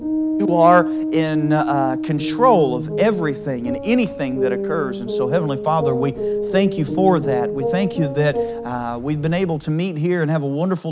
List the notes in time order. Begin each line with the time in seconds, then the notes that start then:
0.00 D#4
2.15 D#3
2.88 G#3
3.64 C#4
4.34 G3
5.05 G#3
5.79 A#3
6.16 G#3
6.50 G3
6.87 D#3
7.21 G#3
7.60 A#3
7.95 C#4
8.33 A#3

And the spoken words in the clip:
you are in uh, control of everything and anything that occurs. And so, Heavenly Father, we thank you for that. We thank you that uh, we've been able to meet here and have a wonderful